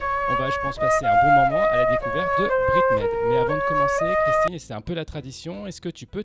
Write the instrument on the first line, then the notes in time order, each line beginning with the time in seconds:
flute
0.00 C#5
0.77 D#5
1.02 F5
1.50 D#5
2.01 C#5
2.49 C5
3.00 A#4
3.48 C#5
3.98 D#5